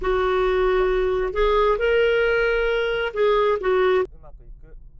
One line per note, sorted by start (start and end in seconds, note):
0.01 1.33 F#4
1.33 1.77 G#4
1.78 3.12 A#4
3.13 3.58 G#4
3.60 4.05 F#4